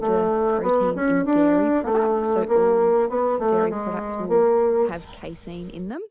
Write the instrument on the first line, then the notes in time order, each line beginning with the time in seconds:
bassoon
0.00 A3
0.62 B3
0.95 C#4
1.25 D4
1.85 A3
2.48 A#3
3.09 B3
3.38 A3
3.69 G#3
4.28 A#3